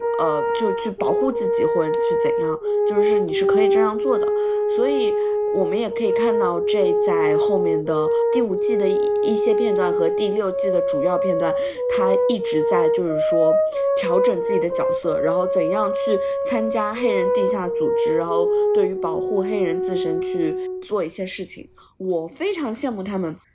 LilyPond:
\new Staff \with { instrumentName = "horn" } { \time 4/4 \tempo 4 = 92 ais'4. gis'8 ais'2 | gis'4 g'4 gis'2~ | gis'4 ais'4 gis'2 | ais'4 gis'2. |
cis''2 b'4 ais'4 | dis''4 cis''8 b'8 ais'8 c''8 cis''4~ | cis''2 b'4 ais'4 | gis'4 fis'2. | }